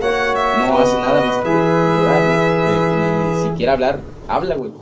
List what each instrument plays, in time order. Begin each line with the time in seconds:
0.00 tuba A#3, trombone F#4, flute C#5, violin F#5
0.35 violin E5
0.69 tuba B3, flute B4, violin D#5
1.44 tuba E3, trombone G#4, violin E5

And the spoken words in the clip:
no hace nada más que llorar, ¿no? Sí. Y si quiere hablar, habla, güey.